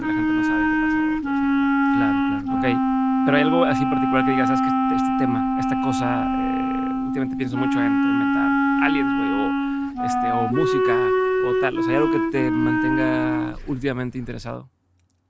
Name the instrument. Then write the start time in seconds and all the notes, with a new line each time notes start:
clarinet
0.00 D#4
1.22 C#4
2.43 C4
7.52 C#4
9.93 B3
10.52 F#4
11.72 E4
12.32 D#4